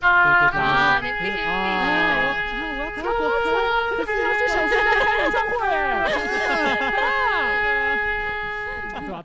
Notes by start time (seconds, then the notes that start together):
0.01 F4
0.51 G4
1.00 G#4
3.05 A#4
4.06 G#4
5.59 G4
6.10 G#4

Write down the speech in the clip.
对对对啊，你必须必须啊得我啊，我要出国，可是你要去小巨蛋开演唱会。哎，对啊，对吧？